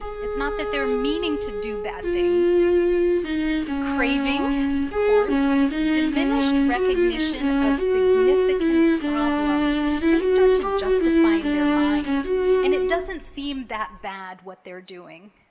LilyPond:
\new Staff \with { instrumentName = "viola" } { \time 4/4 \tempo 4 = 147 gis'1~ | gis'4 f'2. | dis'4 cis'2. | gis'4 cis'4 dis'4 cis'4~ |
cis'8 fis'8 f'8 dis'8 cis'4 fis'4~ | fis'4 e'4 d'2~ | d'8 e'8 fis'4 g'8 fis'8 e'4 | d'4. cis'8 fis'2 | }